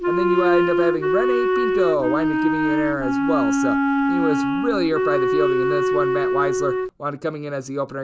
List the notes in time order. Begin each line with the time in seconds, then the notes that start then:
0.00 F4
0.98 F#4
1.97 D#4
2.96 C#4
4.91 F#4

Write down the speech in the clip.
And then you end up having Rene Pinto wind up giving you an error as well. So he was really hurt by the fielding in this one. Matt Wisler wound up coming in as the opener.